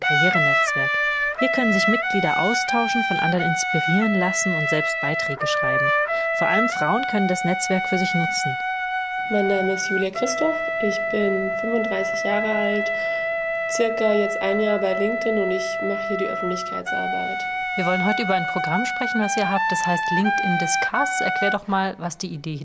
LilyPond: \new Staff \with { instrumentName = "trumpet" } { \time 4/4 \tempo 4 = 89 fis''8 e''8 d''4 e''4 fis''4 | g''4 fis''4 e''2 | d''4 e''4 fis''2~ | fis''2. e''4~ |
e''1~ | e''1~ | e''4 fis''2.~ | fis''8 g''8 a''4 g''4 fis''4 | }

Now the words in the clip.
Karrierenetzwerk. Hier können sich Mitglieder austauschen, von anderen inspirieren lassen und selbst Beiträge schreiben. Vor allem Frauen können das Netzwerk für sich nutzen. Mein Name ist Julia Christoph, ich bin 35 Jahre alt, circa jetzt ein Jahr bei LinkedIn und ich mache hier die Öffentlichkeitsarbeit. Wir wollen heute über ein Programm sprechen, was ihr habt. Das heißt LinkedIn Discuss. Erklär doch mal, was die Idee